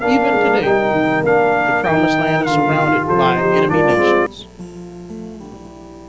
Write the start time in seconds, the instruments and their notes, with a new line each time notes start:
0.00 tuba A#3, trombone D4, horn A#4, trumpet F5
0.30 tuba G#3
0.62 tuba G3, trombone D#4, trumpet G5
0.91 tuba D#3
1.23 tuba A#3, trombone D4, trumpet F5
1.83 tuba D#3, trombone D#4, trumpet G5
2.43 tuba D3, trombone F4, trumpet F5
2.76 tuba D#3
3.05 tuba F3, horn A4, trumpet C5
3.35 trombone D#4, horn G4
3.66 tuba A#3, trombone D4, horn F4, trumpet D5
3.96 tuba G#3, trombone C4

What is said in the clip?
Even today, the promised land is surrounded by enemy nations.